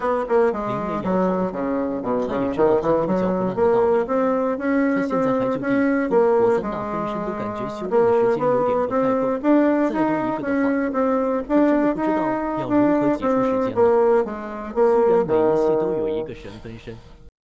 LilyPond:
\new Staff \with { instrumentName = "bassoon" } { \time 4/4 \tempo 4 = 118 b8 ais8 gis4 fis4 cis4 | b,8 cis8 dis8 e8 fis4 ais4 | c'4 cis'4 c'4 cis'4 | ais4 gis2~ gis8 ais8~ |
ais8 b4 c'4 d'4 dis'8~ | dis'8 cis'4 c'4 d'4 dis'8~ | dis'4 d'4 c'4 ais4 | gis4 ais4 dis2 | }